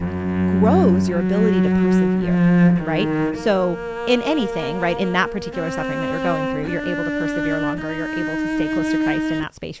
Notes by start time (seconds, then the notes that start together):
0.00 F#2
1.11 F#3
2.22 F3
2.79 D#3
3.34 A#3
5.53 C4
6.67 D4
7.77 D#4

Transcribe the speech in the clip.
grows your ability to persevere, right? So in anything, right, in that particular suffering that you're going through, you're able to persevere longer. You're able to stay close to Christ in that space.